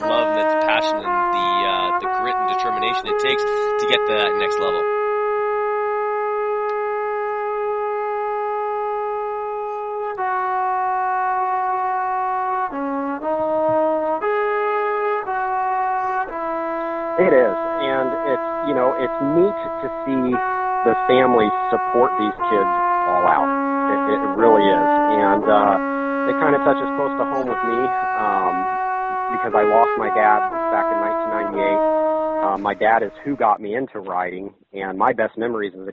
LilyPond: \new Staff \with { instrumentName = "trombone" } { \time 4/4 \tempo 4 = 59 dis'4 f'4 fis'4 gis'4~ | gis'1~ | gis'2 fis'2~ | fis'8 cis'8 dis'4 gis'4 fis'4 |
e'1 | fis'2 f'4 cis'4 | d'4 cis'2 fis'4~ | fis'4 gis'8 fis'8 e'4 dis'4 | }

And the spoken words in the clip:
love and that the passion and the uh, the grit and determination it takes to get to that next level. It is, and it's you know it's neat to see the families support these kids all out. It, it really is, and uh, it kind of touches close to home with me um, because I lost my dad back in 1998. Uh, my dad is who got me into riding, and my best memories as a